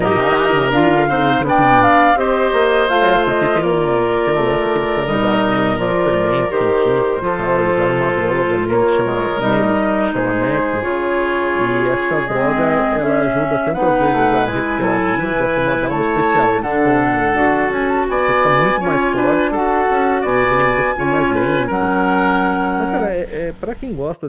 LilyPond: <<
  \new Staff \with { instrumentName = "flute" } { \time 4/4 \tempo 4 = 83 dis''4 f''4 g''8 f''8 dis''4 | f''8 dis''8 d''2 dis''4 | d''4 c''2. | cis''4 dis''4 c''4 cis''4~ |
cis''4 dis''4 e''4 fis''4 | gis''2 a''4 fis''4~ | fis''8 gis''16 a''16 gis''2 fis''4 | gis''2 fis''2 | }
  \new Staff \with { instrumentName = "oboe" } { \time 4/4 ais'4. c''8 d''4 c''4~ | c''4 ais'2.~ | ais'2 a'2 | ais'2 gis'2~ |
gis'2. b'4~ | b'8 a'8 b'4 cis''4 a'4~ | a'4 d''4 cis''8 b'8 a'4 | d''4 cis''8 b'8 ais'2 | }
  \new Staff \with { instrumentName = "clarinet" } { \time 4/4 g'4 f'8 dis'8 d'4 g'4 | f'2. dis'4 | f'4 g'4 f'2~ | f'4 dis'2 f'4~ |
f'4 c'4 cis'4 dis'4 | e'2. d'4 | fis'2 f'4 fis'4~ | fis'4 f'4 cis'2 | }
  \new Staff \with { instrumentName = "bassoon" } { \time 4/4 dis'4 d'8 c'8 b4 c'8 ais8 | a4 ais4 a4 g4 | f4 dis4 f2 | ais8 gis8 g4 gis4 cis4~ |
cis4 gis4 cis'4 b8 a8 | gis8 fis8 e4 a4 d4 | d'8 cis'8 b4 cis'8 d'4 cis'8 | b4 cis'4 fis2 | }
>>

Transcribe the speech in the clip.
é vomitaram rápido. ali, ou é impressão minha? É, porque tem um, tem um lance que eles foram usados em experimentos científicos tal, e usaram uma droga nele que chama, neles, que chama necro, e essa droga, ela ajuda tanto às vezes a recuperar a vida, como a dar um especial. Eles ficam. Você fica muito mais forte e os inimigos ficam mais lentos. Mas, cara, é, é para quem gosta